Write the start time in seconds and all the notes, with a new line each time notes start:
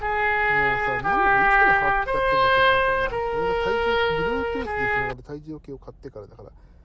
0.00 G#4
1.03 G4
2.05 C5
3.11 A#4
4.65 G#4